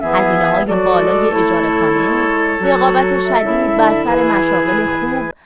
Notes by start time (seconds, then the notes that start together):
0.00 E3 B3 G#4 E5
0.67 F#3 F#4 A4 D5
0.98 G#3
1.29 A3 E4 C#5
1.93 G#3
2.59 F#3 F#4
3.25 E5
3.42 C#3 E4
3.74 D3
4.05 E3 G#4 B4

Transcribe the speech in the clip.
هزینه های بالای اجاره خانه، رقابت شدید بر سر مشاغل خوب